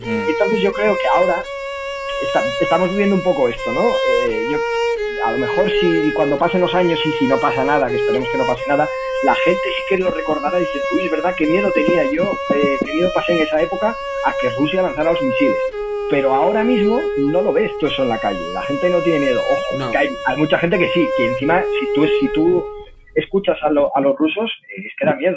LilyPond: \new Staff \with { instrumentName = "violin" } { \time 4/4 \tempo 4 = 84 ais'4 c''4 cis''2~ | cis''4 c''4 ais'4 gis'4~ | gis'4 ais'2 gis'8 ais'8 | c''2 cis''2 |
c''4 cis''4 dis''4 cis''4~ | cis''4 c''4 gis'2~ | gis'4 cis''2.~ | cis''4 c''4 gis'2 | }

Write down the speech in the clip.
Entonces yo creo que ahora está- estamos viviendo un poco esto, ¿no? Eh, yo a lo mejor si cuando pasen los años y si no pasa nada, que esperemos que no pase nada, la gente sí que lo recordará y dice, uy, es verdad, qué miedo tenía yo, eh, qué miedo pasé en esa época a que Rusia lanzara los misiles. Pero ahora mismo no lo ves tú eso en la calle, la gente no tiene miedo. Ojo, No. que hay, hay mucha gente que sí, que encima si tú, si tú escuchas a, lo- a los rusos, eh, es que da miedo.